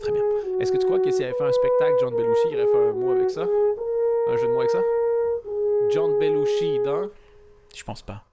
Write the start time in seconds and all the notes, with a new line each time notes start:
0.00 G#4
0.42 F#4
1.28 B4
2.10 A#4
2.51 G#4
2.91 F#4
3.33 G#4
3.77 A#4
5.44 G#4